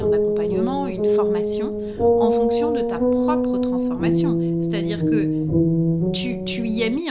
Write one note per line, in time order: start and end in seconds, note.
0.00 0.50 G#3
0.50 0.97 F#3
0.97 1.97 G#3
1.99 2.98 A#3
2.98 3.98 B3
3.99 4.98 E3
4.98 5.48 D#3
5.51 6.00 E3
6.00 6.99 F#3